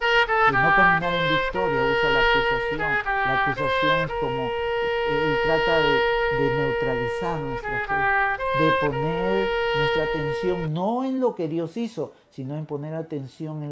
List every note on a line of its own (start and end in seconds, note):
0.00 0.26 A#4
0.27 0.52 A4
0.52 1.01 G4
1.01 1.52 C5
1.53 2.78 A#4
2.78 3.03 G#4
3.05 3.55 G4
3.56 4.07 C5
4.08 7.62 A#4
7.62 7.87 G#4
7.87 8.38 G4
8.38 8.89 C5
8.91 10.68 A#4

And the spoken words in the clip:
De no caminar en victoria, usa la acusación. La acusación es como él trata de, neutralizar nuestra fe, de poner nuestra atención no en lo que Dios hizo, sino en poner atención en